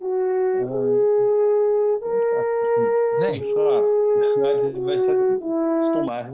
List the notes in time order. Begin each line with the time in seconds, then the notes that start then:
0.00 F#4
0.70 G#4
2.01 A#4
3.37 G#4
4.73 F#4
5.40 E4